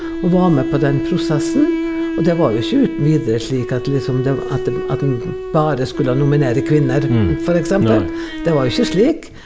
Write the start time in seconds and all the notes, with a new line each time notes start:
0.00 E4
3.56 F#4
5.93 E4
8.27 D#4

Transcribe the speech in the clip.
og var med på den prosessen. Og det var jo ikke uten videre slik at, liksom det, at, at en bare skulle nominere kvinner, for f.eks. Det var jo ikke slik.